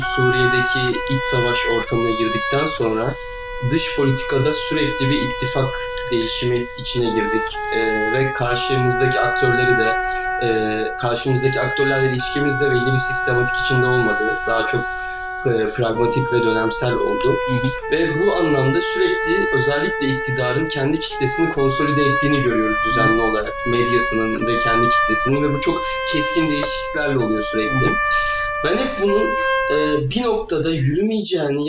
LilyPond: \new Staff \with { instrumentName = "oboe" } { \time 4/4 \tempo 4 = 64 fis'4 b'4 cis''4 b'4~ | b'2.~ b'8 a'8 | gis'4 fis'2. | gis'4 fis'2.~ |
fis'4 ais'4 b'4 a'4~ | a'2~ a'8 gis'8 cis''4 | d''4 cis''4 d''4 c''4~ | c''4 d''2 c''4 | }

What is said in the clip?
Suriye'deki iç savaş ortamına girdikten sonra dış politikada sürekli bir ittifak değişimi içine girdik e, ve karşımızdaki aktörleri de e, karşımızdaki aktörlerle ilişkimiz de belli bir sistematik içinde olmadı. Daha çok e, pragmatik ve dönemsel oldu. Hı hı. Ve bu anlamda sürekli özellikle iktidarın kendi kitlesini konsolide ettiğini görüyoruz düzenli hı. olarak. Medyasının ve kendi kitlesinin ve bu çok keskin değişikliklerle oluyor sürekli. Hı hı. Ben hep bunun e, bir noktada yürümeyeceğini